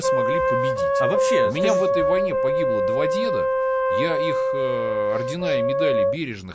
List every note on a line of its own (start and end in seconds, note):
0.01 0.76 C5
0.76 1.13 C#5
1.13 1.52 C5
1.54 2.30 C#5
2.30 5.37 C5
5.38 6.15 C#5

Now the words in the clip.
смогли победить. А вообще, у меня в этой войне погибло два деда, я их э, ордена и медали бережно